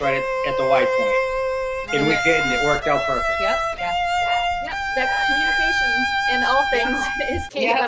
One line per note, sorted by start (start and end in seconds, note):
0.01 1.87 C5
1.87 2.81 F5
2.81 3.75 E5
3.78 4.70 F5
4.70 7.49 G5